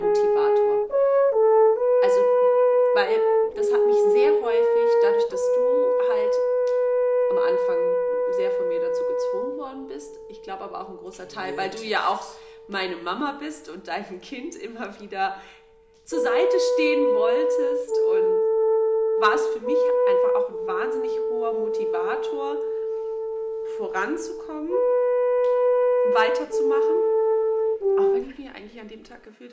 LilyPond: \new Staff \with { instrumentName = "horn" } { \time 4/4 \tempo 4 = 68 gis'4 cis''8 a'8 b'4. a'8 | gis'4 ais'4 b'2~ | b'2. a'4~ | a'1~ |
a'2~ a'16 b'4.~ b'16~ | b'16 a'2 b'4 a'8.~ | a'1 | b'2 a'4. g'8 | }